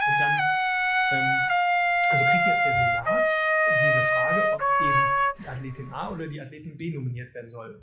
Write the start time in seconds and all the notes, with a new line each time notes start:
0.00 G#5
0.38 F#5
1.49 F5
3.06 D#5
4.59 C#5